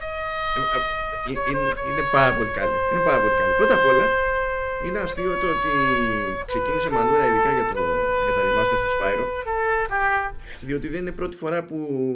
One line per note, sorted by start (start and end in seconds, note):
0.00 1.29 D#5
1.34 1.53 C#5
1.53 1.75 C5
1.75 2.60 C#5
2.60 5.15 C5
5.15 6.44 C#5
6.48 6.90 B4
6.90 7.75 A4
7.75 9.45 B4
9.45 9.88 A4
9.89 10.32 G4